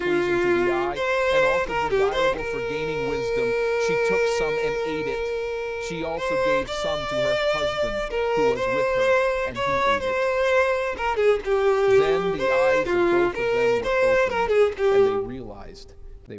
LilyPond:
\new Staff \with { instrumentName = "violin" } { \time 4/4 \tempo 4 = 126 f'2 c''4. ais'8 | g'8 c''8 ais'2.~ | ais'1~ | ais'4 c''4 d''2~ |
d''4 ais'4 c''2 | cis''4 c''2 ais'8 gis'8 | g'2 c''4 f'4 | ais'4 c''4 ais'8 gis'8 g'4 | }